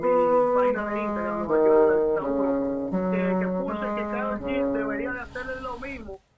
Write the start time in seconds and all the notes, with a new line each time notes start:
0.00 B3
0.74 G#3
1.47 D#3
2.20 C#3
2.91 F#3
3.66 G#3
4.39 C#3